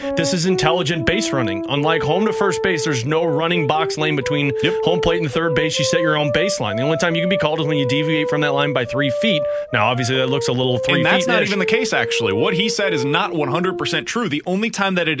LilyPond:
\new Staff \with { instrumentName = "horn" } { \time 4/4 \tempo 4 = 136 cis'4 fis'4 e'2 | a'2. b'4 | a'8 g'8 fis'8 b'8 a'2 | b'4 c''4 d''4 e''4 |
d''4 b'2. | d''2 dis''8 f''8 ais'4 | c''2 a'4 ais'4~ | ais'4 a'4 f'2 | }